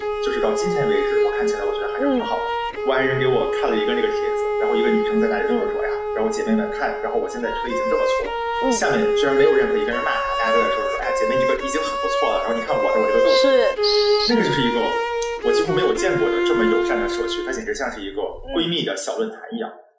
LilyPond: \new Staff \with { instrumentName = "violin" } { \time 4/4 \tempo 4 = 109 gis'1 | ais'4 gis'2.~ | gis'1~ | gis'4. ais'8 c''4 ais'4 |
gis'2 cis''2 | c''4 cis''2 c''4~ | c''4 gis'4 ais'2 | gis'8 fis'8 f'2. | }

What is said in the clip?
就是到今天为止，我看起来我觉得还是很好的。我爱人给我看了一个那个帖子，然后一个女生在那里说说，哎呀，然后姐妹们看，然后我现在腿已经这么错。下面居然没有任何一个人骂他，大家都在说说说，哎呀，姐妹，你这个已经很不错了。然后你看我的，我这个更是，那个就是一个我几乎没有见过的这么友善的社区，它简直像是一个闺蜜的小论坛一样。